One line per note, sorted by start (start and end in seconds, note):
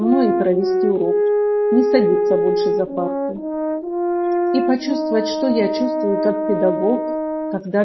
0.00 0.48 F4
0.51 0.94 F#4
0.94 2.84 G#4
2.86 3.34 C#4
3.35 3.82 D#4
3.82 4.77 F4
4.77 7.61 D#4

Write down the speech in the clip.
мной и провести урок. Не садиться больше за парты. И почувствовать, что я чувствую как педагог, когда